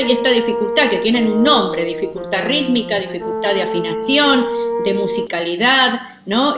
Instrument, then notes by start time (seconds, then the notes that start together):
bassoon
0.00 A#3
1.10 D#3
2.13 F3
3.18 A3
4.21 A#3